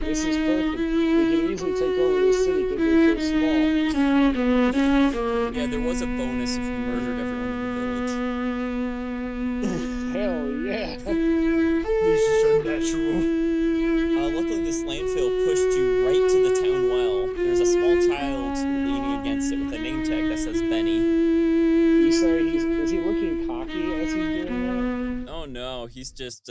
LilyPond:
\new Staff \with { instrumentName = "viola" } { \time 4/4 \tempo 4 = 76 dis'4 e'4 fis'4. e'8 | dis'4 cis'8 b8 cis'8 ais8 b4~ | b1~ | b2 e'4 a'4 |
e'2. fis'4~ | fis'2 f'4 cis'4~ | cis'4 dis'4 e'2~ | e'2 dis'4 b4 | }